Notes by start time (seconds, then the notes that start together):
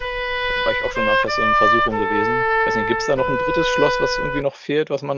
0.00 B4
0.94 C5
1.27 D5
1.91 A4
3.16 B4